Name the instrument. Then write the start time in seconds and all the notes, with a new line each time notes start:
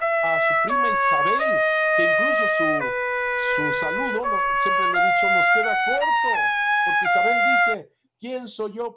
trumpet
0.00 E5
0.68 C#5
1.38 D#5
2.79 B4
4.23 C#5
4.93 F5
5.63 F#5
6.00 A#5
6.35 G#5
7.05 F5